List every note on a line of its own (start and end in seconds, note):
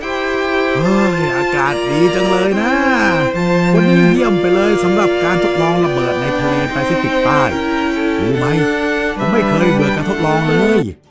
0.00 0.83 E4
0.00 0.85 G4
0.00 1.69 C5
0.00 0.83 G5
0.83 1.66 F4
0.83 2.51 F4
0.83 1.65 A5
1.65 2.49 A#3
1.65 2.52 D5
1.65 2.48 A#5
2.49 3.33 C4
2.49 3.34 E4
2.49 4.15 C5
2.49 3.34 G5
3.34 4.16 F3
3.34 6.26 F4
3.34 3.74 A5
3.74 4.16 G5
4.15 5.82 A#3
4.15 6.65 D5
4.15 5.83 F5
5.83 6.68 B3
5.83 8.33 G5
6.26 6.65 D4
6.65 7.49 C4
6.65 7.49 D#4
6.65 7.50 C5
7.49 8.32 C#4
7.49 8.34 E4
7.49 7.91 A#4
7.95 9.15 A4
8.34 10.43 D4
8.34 9.15 D4
8.34 9.17 F#5
9.15 9.98 G3
9.15 9.98 B4
9.15 9.60 E5
9.60 9.79 F#5
9.79 10.00 G5
10.00 10.82 A3
10.00 10.82 A4
10.00 10.82 F#5
10.43 10.82 B3